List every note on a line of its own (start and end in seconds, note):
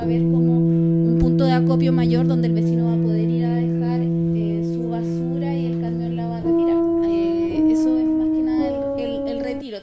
0.00 6.42 E3
6.42 7.50 E4
7.53 8.57 D#4
8.57 9.61 C#4